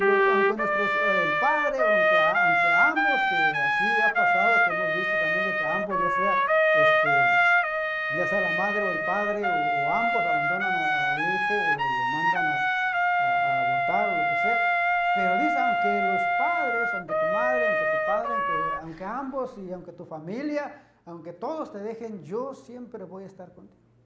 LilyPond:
\new Staff \with { instrumentName = "trumpet" } { \time 4/4 \tempo 4 = 102 g'4 d''2 dis''4 | f''4 g''4 gis''4 f''4 | dis''2 cis''4 dis''4 | f''4 dis''2. |
f''2 fis''4 gis''4 | ais''4 fis''4 f''2~ | f''1~ | f''4 dis''2 cis''4 | }